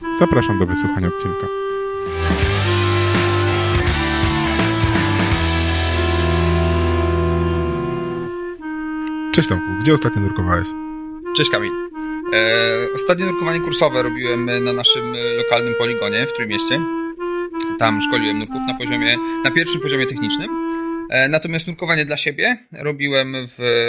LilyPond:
\new Staff \with { instrumentName = "clarinet" } { \time 4/4 \tempo 4 = 91 e'4 d'8 g'2~ g'8 | f'2 e'2~ | e'4 f'2.~ | f'4 dis'2.~ |
dis'4 f'4 dis'8 f'8 g'4 | f'4 dis'8 f'8 g'8 a'8 ais'4~ | ais'4 e'4 f'8 e'8 d'4 | c'8 d'8 e'8. f'16 g'8 d'8 e'4 | }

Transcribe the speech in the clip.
Zapraszam do wysłuchania odcinka. Cześć Tomku, gdzie ostatnio nurkowałeś? Cześć Kamil. E, ostatnie nurkowanie kursowe robiłem na naszym lokalnym poligonie w Trójmieście. Tam szkoliłem nurków na poziomie, na pierwszym poziomie technicznym. E, natomiast nurkowanie dla siebie robiłem w